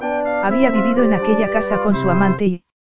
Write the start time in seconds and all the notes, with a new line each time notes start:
0.00 B3 D4 D5 G5
0.24 F5
0.48 C4 E4 C5 E5
0.74 F4
0.96 G3 G4 D5
1.21 D4
1.43 G4 B4
1.69 F4
1.90 C3 E4 G4 C5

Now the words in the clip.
Había vivido en aquella casa con su amante y,